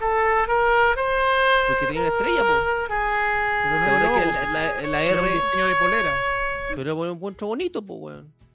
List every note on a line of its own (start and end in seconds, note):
0.00 0.48 A4
0.48 0.95 A#4
0.95 1.92 C5
1.94 2.89 A#4
2.89 4.83 G#4
4.83 6.76 C#5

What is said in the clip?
Porque tenía una estrella, po. Pero no ¿Te es logo. que la, la- la Era un diseño de polera. Pero lo encuentro bonito, po, weón.